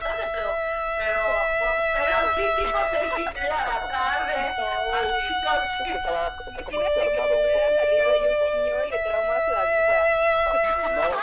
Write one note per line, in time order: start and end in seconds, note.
0.00 3.33 E5
3.35 6.69 F#5
6.72 8.91 D5
8.91 11.13 E5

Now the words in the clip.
tarde, pero, pero, pero sí, tipo seis y media de la tarde. No, sí. es que estaba, está como internado, que te hubiera salido ahí un niño y le traumas la vida. no,